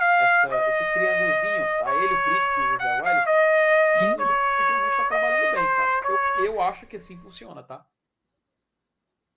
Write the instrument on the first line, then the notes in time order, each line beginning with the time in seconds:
trumpet
0.00 F5
0.50 D#5
1.85 C#5
2.79 F#5
3.04 F5
3.26 D#5
4.18 C#5
5.10 D#5
5.56 C5
6.03 C#5